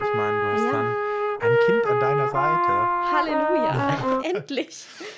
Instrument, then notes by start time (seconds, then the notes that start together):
trombone
0.00 G#4
1.41 A#4
1.85 G#4
2.34 F4
3.28 D#4
3.76 C#4
4.01 C4